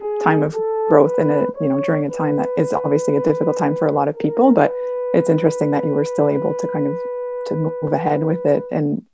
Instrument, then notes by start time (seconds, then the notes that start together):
horn
0.00 G#4
0.52 A4
1.02 B4
1.54 C#5
2.07 B4
4.13 A#4
4.62 B4